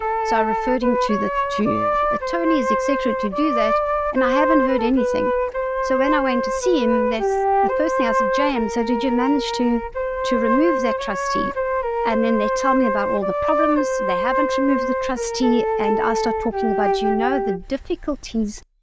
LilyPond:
\new Staff \with { instrumentName = "flute" } { \time 4/4 \tempo 4 = 109 a'4. b'8 cis''4 d''4 | c''2 d''4. c''8~ | c''8 b'16 a'16 b'4 c''2 | b'4 g'4 c''4. ais'8~ |
ais'2 c''2 | cis''4 c''8 ais'8 c''2 | d''4 c''2~ c''8 ais'8 | a'2 g'2 | }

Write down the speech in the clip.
So I referred him to the to attorneys, etc., to do that and I haven't heard anything. So when I went to see him, that's the first thing I said, James, so did you manage to to remove that trustee? And then they tell me about all the problems. They haven't removed the trustee. And I start talking about, you know, the difficulties